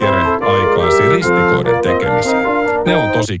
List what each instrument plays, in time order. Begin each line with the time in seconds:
0.00 tuba C4, trombone E4, horn G4, trumpet C5
0.23 horn A4
0.40 tuba A#3, trombone F4, horn A#4, trumpet D5
0.62 tuba G#3
0.79 tuba G3, trombone G4, trumpet E5
1.20 tuba F3, trombone C4, horn A4, trumpet F5
1.63 trombone A#3, tuba A#3, horn F4, trumpet D5
1.84 trombone C4, trumpet D#5
2.01 trombone D4, horn A#4, trumpet F5
2.24 tuba C4, trombone D#4
2.44 tuba D4, trombone F4
2.64 tuba A#3, trombone D4
2.84 tuba D#4, trombone D#4, trumpet G5
3.06 horn C5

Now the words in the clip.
Jere aikaasi ristikoiden tekemiseen. Ne on tosi